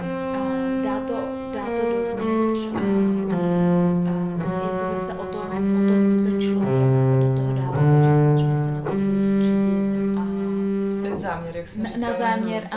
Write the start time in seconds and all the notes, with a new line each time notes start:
0.00 C4
1.63 A#3
2.19 A3
2.77 G3
3.31 F3
4.43 F#3
5.54 G3
6.63 C3
7.75 D3
8.88 G3